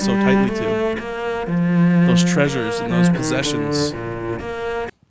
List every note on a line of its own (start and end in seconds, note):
0.00 0.48 G3
0.48 0.96 A3
0.98 1.47 A#3
1.47 2.44 F3
2.46 2.90 A#3
2.90 3.14 F3
3.17 3.41 D#3
3.43 3.92 D3
3.93 4.39 A#2
4.39 4.88 A#3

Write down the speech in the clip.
so tightly to? those treasures and those possessions?